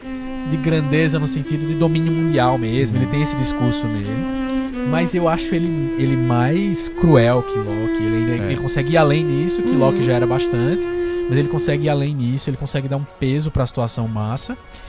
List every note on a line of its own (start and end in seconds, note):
0.02 1.45 C4
1.45 2.91 E4
2.94 4.03 D4
4.04 4.73 C4
4.73 5.10 B3
5.13 6.95 E4
6.95 7.31 F4
7.34 7.67 G4
7.67 8.40 E4
8.40 12.06 F4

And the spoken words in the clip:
de grandeza no sentido de domínio mundial mesmo, Uhum. ele tem esse discurso nele. Mas eu acho ele, ele mais cruel que Loki. Ele ainda É. ele consegue ir além nisso, que Uhum. Loki já era bastante. Mas ele consegue ir além nisso, ele consegue dar um peso pra situação massa.